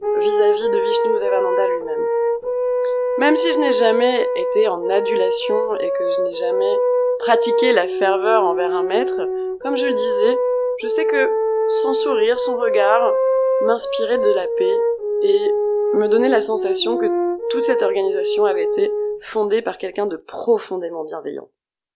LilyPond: \new Staff \with { instrumentName = "horn" } { \time 4/4 \tempo 4 = 100 gis'4 ais'4 b'4 ais'4 | b'1 | ais'4 b'8 cis''4 b'4. | ais'4 fis'2. |
b'2 a'2~ | a'8 b'8 c''2 cis''8 c''8 | ais'4 gis'2~ gis'8 fis'8 | f'4 ais'4 gis'2 | }